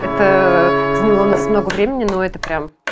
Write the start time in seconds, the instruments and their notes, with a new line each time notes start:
0.00 cello C#3, trombone E4, horn G#4, oboe C#5